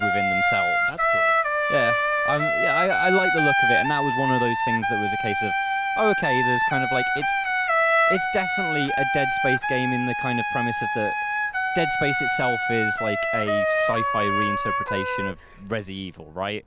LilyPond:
\new Staff \with { instrumentName = "trumpet" } { \time 4/4 \tempo 4 = 125 f''2 e''4 d''4~ | d''4 e''4 fis''4 g''4 | a''2 g''2~ | g''4 a''4 fis''4 g''8 fis''8 |
e''4 fis''4. g''4. | gis''1 | fis''2. e''4 | dis''4 cis''2 b'4 | }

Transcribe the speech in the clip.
within themselves That's cool. yeah, I'm, yeah, I, I like the look of it, and that was one of those things that was a case of, oh, okay, there's kind of like it's, it's definitely a Dead Space game in the kind of premise of the, Dead Space itself is like a sci-fi reinterpretation of Resi Evil, right?